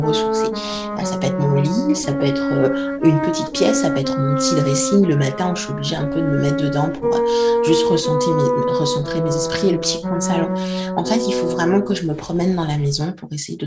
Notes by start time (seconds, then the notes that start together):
0.00 A3
0.50 G#3
0.99 F#3
2.01 C#4
2.99 D#4
3.51 C#4
4.01 C4
5.00 G#3
5.96 C#4
7.00 A#3
8.01 B3
9.00 E3
10.02 F#3
11.00 B2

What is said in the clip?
ressourcer. Bah, ça peut être mon lit, ça peut être euh, une petite pièce, ça peut être mon petit dressing le matin où je suis obligée un peu de me mettre dedans pour euh, juste recentrer mes, esprits et le petit coin de salon. En fait, il faut vraiment que je me promène dans la maison pour essayer de